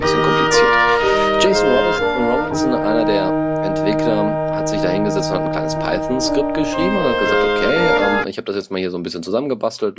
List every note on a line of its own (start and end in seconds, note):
0.00 0.50 D#3
0.00 0.52 G4
0.00 1.50 A#4
0.00 0.50 D#5
0.50 1.01 A#3
0.50 1.01 F4
0.50 0.98 D5
0.98 1.49 G3
0.98 2.00 D#4
0.98 1.48 D#5
1.49 1.97 G#3
1.49 2.00 C5
1.49 2.51 F5
1.97 2.48 A#3
1.97 2.50 D4
1.97 6.72 A#4
2.50 5.74 D#3
2.50 7.74 D#4
2.50 7.24 G5
5.74 6.24 D#4
6.25 6.75 D4
6.72 6.97 C4
6.72 7.72 C5
6.97 7.22 A#3
7.24 7.75 G#3
7.24 8.24 F5
7.74 8.24 A#3
7.74 8.24 D4
7.74 8.00 A#4
8.00 8.24 G#4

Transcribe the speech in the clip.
bisschen kompliziert. Jason Robinson, einer der Entwickler hat sich da hingesetzt und hat ein kleines Python-Skript geschrieben und hat gesagt, okay, ähm, ich habe das jetzt mal hier so ein bisschen zusammengebastelt,